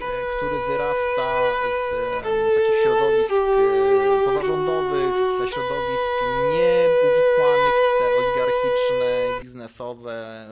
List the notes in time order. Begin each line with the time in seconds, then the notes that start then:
0.00 B4
2.23 A4
3.29 G4
4.41 F#4
5.51 B4